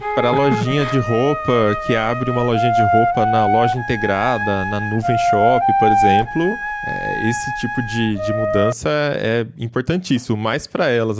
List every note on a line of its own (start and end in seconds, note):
0.00 0.63 G#4
0.63 2.51 D#5
2.51 3.12 F5
3.12 3.74 F#5
3.75 5.00 G#5
5.01 5.60 F5
5.60 6.23 G5
6.25 8.12 G#5
8.15 8.72 D#5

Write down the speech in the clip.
Para a lojinha de roupa que abre uma lojinha de roupa na loja integrada, na nuvem shop, por exemplo, é, esse tipo de, de mudança é importantíssimo, mais para elas